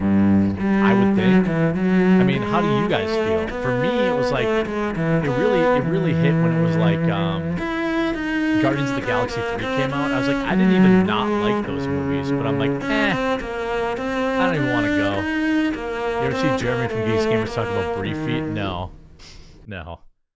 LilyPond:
\new Staff \with { instrumentName = "cello" } { \time 4/4 \tempo 4 = 103 g,4 g4 fis8 e8 fis4 | gis4 a4 b4. a8 | gis8 e8 b4 e2~ | e4 e'4 dis'4 cis'8 b8 |
ais8 c'8 cis'4 fis4 gis4 | cis2 cis'8 c'8 ais4 | c'4 d'4 dis'4 ais4 | c'8 ais8 a4 ais4 dis4 | }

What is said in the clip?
I would think. I mean, how do you guys feel? For me, it was like it really it really hit when it was like um Guardians of the Galaxy 3 came out. I was like, I didn't even not like those movies, but I'm like, eh, I don't even want to go. You ever see Jeremy from Geeks Gamers talk about Brie feet? No. No.